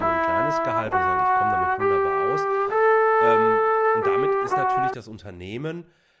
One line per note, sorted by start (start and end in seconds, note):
0.00 0.86 E4
0.92 1.80 F#4
1.80 2.69 G4
2.69 4.02 A4
4.02 4.47 G4
4.50 4.94 F#4